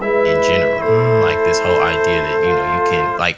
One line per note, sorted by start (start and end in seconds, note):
0.00 0.80 G#3
0.00 2.42 E4
0.00 0.80 B4
0.00 0.81 E5
0.80 3.21 A3
0.80 3.20 A4
0.80 3.21 C5
2.42 3.21 F4